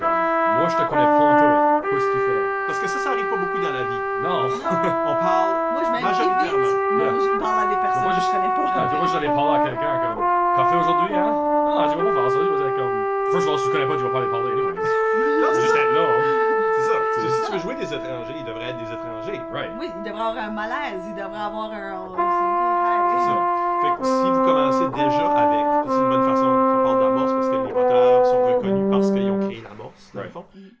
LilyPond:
\new Staff \with { instrumentName = "trombone" } { \time 4/4 \tempo 4 = 65 e'4 d'4 g'2~ | g'4 e'4. fis'8 g'4 | fis'2 d'8 e'8 f'4 | d'4 g'2. |
a'2. e'4~ | e'1 | f'2 c'4 d'4 | c'2 b4 g4 | }